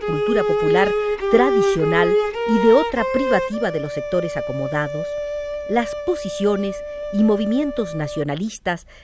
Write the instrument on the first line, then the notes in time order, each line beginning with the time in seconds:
violin
0.00 G#4
1.20 G4
1.79 G#4
2.33 A#4
2.95 C5
3.52 D5